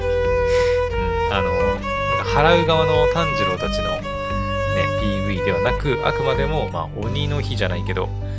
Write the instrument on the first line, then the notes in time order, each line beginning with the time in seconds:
violin
0.00 B4
0.90 A#4
1.33 B4
1.82 C#5
2.23 A#4
2.70 B4
3.15 C#5
3.57 D#5
4.02 C#5
5.35 B4
5.83 A#4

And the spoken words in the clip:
うん。あの、払う側の炭治郎たちの ね、PV ではなく、あくまでも、まあ、鬼の日じゃないけど、